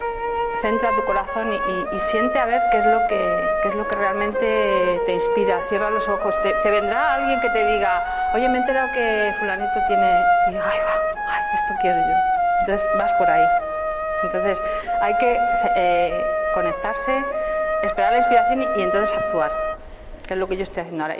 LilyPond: \new Staff \with { instrumentName = "flute" } { \time 4/4 \tempo 4 = 97 ais'4 c''4 cis''4 dis''4 | f''4 dis''4 cis''4 c''4 | ais'4 cis''4 dis''4 f''4~ | f''4 fis''4 gis''4. fis''8 |
f''4 dis''4 gis''4 fis''4 | f''8 dis''8 f''4 dis''2 | f''2 dis''4 cis''4 | dis''4 f''4 dis''2 | }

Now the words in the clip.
centra tu corazón y, siente a ver qué es lo que qué es lo que realmente te inspira. Cierra los ojos. Te, vendrá alguien que te diga, oye, me he enterado que fulanito tiene y ay va, ay, esto quiero yo. Entonces vas por ahí. Entonces hay que eh, conectarse, esperar la inspiración y, entonces actuar, que es lo que yo estoy haciendo ahora.